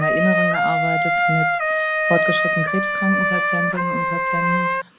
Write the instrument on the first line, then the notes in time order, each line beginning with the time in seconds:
trumpet
0.00 D#5
0.54 F5
1.59 D#5
2.66 D5
3.76 C5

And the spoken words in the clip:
der Inneren gearbeitet mit fortgeschrittenen krebskranken Patientinnen und Patienten.